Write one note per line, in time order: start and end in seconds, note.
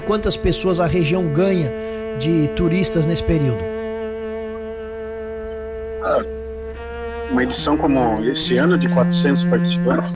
0.00 6.74 A3
6.74 7.57 A#3
7.57 8.42 D#3
8.46 10.14 F3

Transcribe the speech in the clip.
quantas pessoas a região ganha de turistas nesse período? Ah, uma edição como esse ano, de 400 participantes,